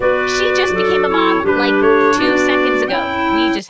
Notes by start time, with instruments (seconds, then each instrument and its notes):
0.00 tuba B3, clarinet F#4 B4, trumpet D5
0.69 tuba F#3, clarinet A4
1.08 clarinet E4, trumpet C#5
1.42 tuba G3, clarinet D4 G4, trumpet B4
1.80 tuba A3, trumpet C#5
2.17 tuba B3, clarinet F#4, trumpet D5
2.87 tuba C#4, clarinet E4, trumpet G5